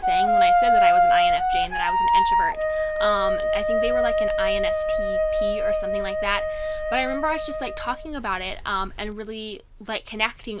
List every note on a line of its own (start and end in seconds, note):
0.00 0.26 F#5
0.26 1.38 F5
1.38 1.66 F#5
1.70 1.82 G#5
1.82 2.51 A#5
2.51 8.12 D#5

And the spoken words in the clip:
saying when I said that I was an INFJ and that I was an introvert. Um, I think they were like an INSTP or something like that. But I remember I was just like talking about it um, and really like connecting